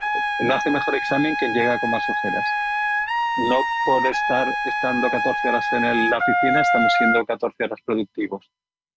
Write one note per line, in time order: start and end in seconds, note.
0.00 3.07 G#5
3.07 4.10 A#5
4.11 6.18 G#5
6.19 7.21 F5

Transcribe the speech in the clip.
no hace mejor examen que llega con más ojeras no por estar estando 14 horas en la oficina, estamos siendo 14 horas productivos.